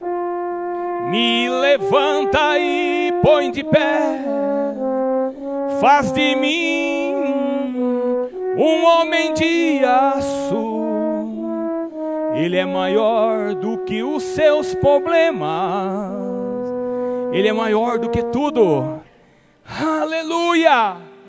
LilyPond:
\new Staff \with { instrumentName = "horn" } { \time 4/4 \tempo 4 = 101 f'2. g'4 | f'2 dis'4 cis'4 | c'4 cis'4 c'4 cis'4~ | cis'4 b4 fis'8 f'8 dis'4 |
cis'2 dis'4 e'4 | dis'4 cis'4 fis'2~ | fis'2. b4~ | b2 ais4 dis'4 | }